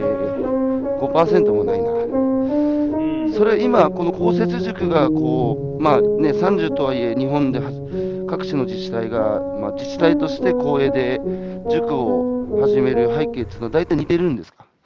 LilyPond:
\new Staff \with { instrumentName = "tuba" } { \time 4/4 \tempo 4 = 144 cis'4 c'4 cis'4 gis4 | ais4 c'4 d'4 dis'4 | gis4 fis4 f4 fis8 f8 | dis4 cis4 gis2 |
cis'2 cis4 fis4~ | fis2 cis'2 | d'8 cis'8 b4 cis'4 fis4 | ais4 b4 gis4 ais4 | }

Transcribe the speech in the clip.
えー、5%もないな。うん、それ、今、この公設塾が、こう、まあね、30とはいえ、日本で 各地の自治体が、まあ、自治体として公営で塾を始める背景っていうのは、大体似てるんですか？